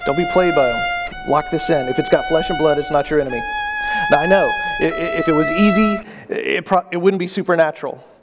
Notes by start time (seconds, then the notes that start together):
0.00 F5
1.11 F#5
3.28 G#5
4.89 E5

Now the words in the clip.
Don't be played by them. Lock this in. If it's got flesh and blood, it's not your enemy. Now, I know if it was easy, it, pro- it wouldn't be supernatural,